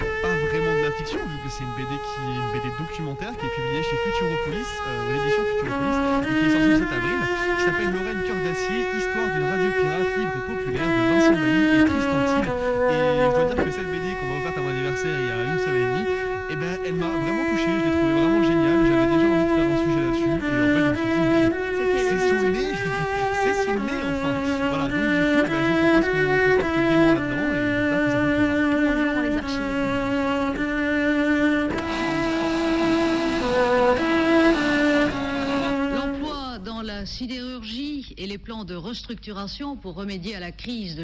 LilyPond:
\new Staff \with { instrumentName = "cello" } { \time 4/4 \tempo 4 = 53 a'4 gis'2 ais'4 | gis'4 cis'8 dis'8 f'4 fis'4~ | fis'4. e'8 dis'8 cis'8 b4 | fis'2. e'4~ |
e'2 d'8 e'8 fis'4 | g'4 cis'4 d'8 e'8 fis'8 e'8 | d'2 cis'4 d'4 | e'4. b8 e'8 d'8 cis'4 | }